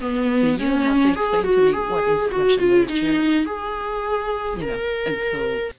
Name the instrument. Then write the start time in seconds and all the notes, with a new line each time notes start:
viola
0.00 B3
0.59 C#4
1.15 G#4
1.44 F#4
1.72 G#4
2.31 F#4
2.58 F4
2.88 D#4
3.45 G#4
4.61 A#4